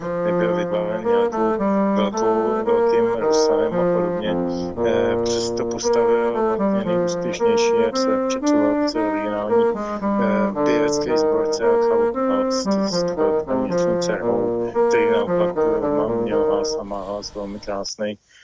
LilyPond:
\new Staff \with { instrumentName = "bassoon" } { \time 4/4 \tempo 4 = 114 f2 ais8 a8 g4 | a4 ais4 dis4 f4 | f,4 ais,2 ais4 | a8 g8 f4 ais4 c'4 |
d'4 dis'4 ais8 gis8 g4 | d4 dis4 ais4 c'4 | g8 f8 dis8 c8 f4 ais,4 | ais4 f8 dis8 d8 ais,8 dis4 | }